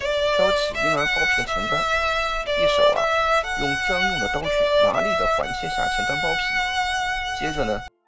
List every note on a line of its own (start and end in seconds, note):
0.00 0.74 D5
0.74 0.97 E5
0.97 1.46 F#5
1.47 2.45 E5
2.46 2.95 D5
2.96 3.43 E5
3.43 4.42 F#5
4.44 4.93 D5
4.93 5.42 E5
5.42 7.88 F#5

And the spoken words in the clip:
挑起婴儿包皮的前端，一手啊用专用的刀具麻利地环切下前端包皮，接着呢，